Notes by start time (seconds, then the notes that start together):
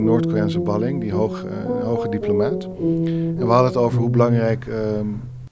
0.00 E3
0.53 F3
1.11 F#3
1.65 B3
1.93 A#3
2.21 G#3
2.48 F#3
2.80 E3
3.36 F#3
3.90 B2